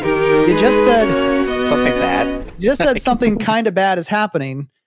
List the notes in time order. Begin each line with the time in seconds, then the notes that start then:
0.00 D#3 D#4 G4 A#4
0.48 G#3 G#4 B4
0.98 A#3 C#4 F#4 C#5
1.45 B3 D#5
1.94 C#4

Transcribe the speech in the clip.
you just said, something bad. you just said something kind of bad is happening.